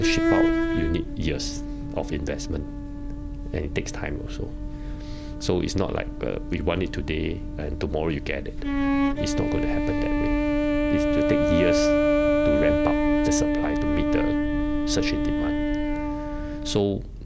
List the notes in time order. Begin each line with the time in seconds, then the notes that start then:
0.01 E4
1.02 D4
8.63 C#4
9.14 D4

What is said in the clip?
ship out, you need years of investment, and it takes time also. So it's not like uh, we want it today and tomorrow you get it. It's not going to happen that way. It will take years to ramp up the supply to meet the surge in demand. So